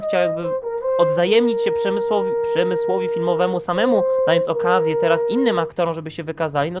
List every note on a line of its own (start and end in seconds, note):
0.00 0.41 D#5
0.41 0.61 C5
0.62 0.81 A#4
0.81 1.22 C5
1.24 3.69 A#4
3.71 4.51 C5
4.51 5.73 A#4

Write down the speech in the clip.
chciał jakby odzajemnić się przemysłowi, przemysłowi filmowemu samemu, dając okazję teraz innym aktorom, żeby się wykazali, no